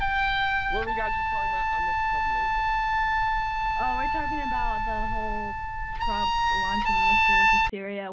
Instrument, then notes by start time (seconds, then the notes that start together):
oboe
0.00 G5
0.86 A5
6.00 A#5
6.85 A5